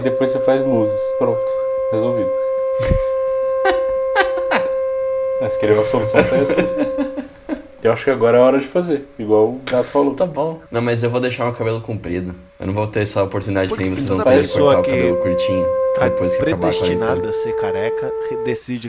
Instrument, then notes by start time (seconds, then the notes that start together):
horn
0.00 C5
7.23 C#5
14.49 C5
16.57 A4